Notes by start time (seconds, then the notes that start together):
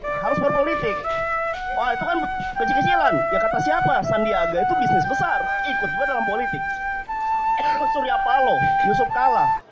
0.02 D5
1.03 E5
1.53 F#5
2.54 G5
3.03 E5
3.50 F#5
4.03 E5
4.54 F#5
5.03 G5
7.07 A5
8.07 G5
9.08 A5